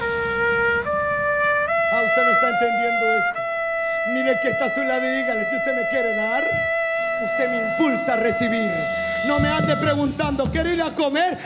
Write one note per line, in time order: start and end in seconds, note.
0.00 0.83 A#4
0.85 1.67 D5
1.67 2.50 E5
2.50 3.33 F5
3.34 9.98 E5